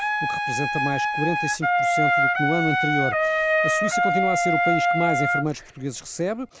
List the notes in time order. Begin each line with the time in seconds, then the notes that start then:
0.00 G#5
1.62 F5
2.35 F#5
3.12 D#5
3.90 F5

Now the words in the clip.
o que representa mais 45% do que no ano anterior. A Suíça continua a ser o país que mais enfermeiros portugueses recebe,